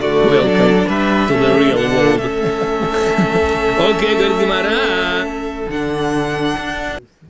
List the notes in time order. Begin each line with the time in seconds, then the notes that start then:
0.00 D3 A3 F#4 D5
0.41 F#3 D4 A4
0.88 G3 B4 E5
1.29 A3 C#4 A4
1.74 D3 D4 F#5
2.16 A3 C#4 E5
5.68 D3 D4 F#5
6.56 D4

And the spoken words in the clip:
Welcome to the real world. Окей, говорит Гимара. Физику знает, ну что сделать?